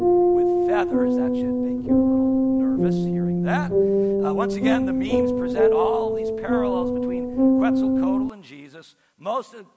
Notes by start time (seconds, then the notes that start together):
0.00 F4
0.91 B3
1.88 C4
2.77 F3
3.69 G3
4.61 C4
5.10 B3
5.55 A3
6.47 B3
7.36 C4